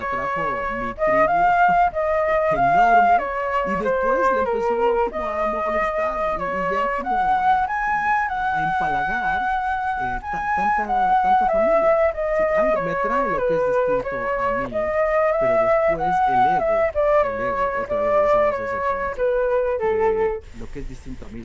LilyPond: \new Staff \with { instrumentName = "flute" } { \time 4/4 \tempo 4 = 94 cis''4. dis''8 f''4 dis''4 | f''4 cis''4 c''4 ais'4 | dis''2 cis''4 fis''4 | gis''4 fis''2. |
gis''4 fis''4 e''4 dis''4 | cis''4 b'4 cis''4 dis''4 | e''4 fis''4 e''8 d''8 cis''4 | d''4 cis''4 b'4 a'4 | }